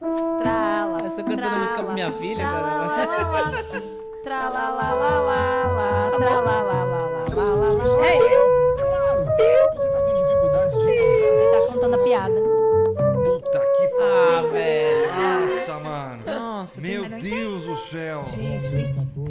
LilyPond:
\new Staff \with { instrumentName = "horn" } { \time 4/4 \tempo 4 = 123 e'2. a'4~ | a'1~ | a'2 b'2~ | b'2. gis'4 |
b'2 cis''4 dis''4 | cis''2 a'8 b'8 cis''4 | b'4 a'4. d''8 b'8 cis''8~ | cis''8 b'4 ais'16 gis'16 ais'4 fis'4 | }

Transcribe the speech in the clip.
Trala. Eu estou cantando música pra minha filha, cara. Tralalalala. Tralalalala. Claro! Você tá com dificuldade de Ele tá contando a piada. Puta que Ah, pariu. velho. Nossa, mano. Nossa, Meu Deus do céu.